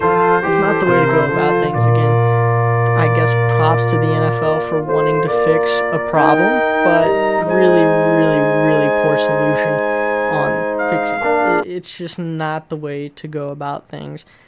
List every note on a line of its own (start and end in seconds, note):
0.00 0.42 F3
0.00 0.42 F4
0.00 0.43 A4
0.00 1.72 C5
0.42 0.85 E3
0.42 0.85 G4
0.42 0.64 G4
0.65 0.86 A4
0.87 1.30 C3
0.87 1.08 F4
0.87 1.28 A#4
1.08 1.29 E4
1.28 1.74 F3
1.28 6.14 F4
1.28 1.71 A4
1.73 4.42 A#2
1.73 4.85 A#4
1.73 4.86 D5
4.42 4.86 A#3
4.85 5.29 A3
4.85 5.28 C5
4.85 5.27 C5
5.27 6.15 A#3
5.27 7.43 A#4
5.27 6.13 D5
6.14 11.21 D#4
6.14 7.01 D#4
6.14 7.01 G5
7.01 7.43 G3
7.01 7.44 A#5
7.43 11.21 G#3
7.43 11.20 C5
7.43 10.78 G#5
10.78 11.63 F5
11.20 11.63 A#3
11.20 11.63 D4
11.20 11.42 A#4
11.43 11.63 G#4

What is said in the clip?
It's not the way to go about things. Again, I guess props to the NFL for wanting to fix a problem, but really, really, really poor solution on fixing it. It's just not the way to go about things.